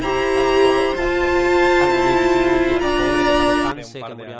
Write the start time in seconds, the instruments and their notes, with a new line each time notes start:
0.00 cello E4, viola G4, violin C5 A#5
0.95 cello F4, viola F4, violin A5
1.89 cello E4
2.79 cello D4, violin D5 A#5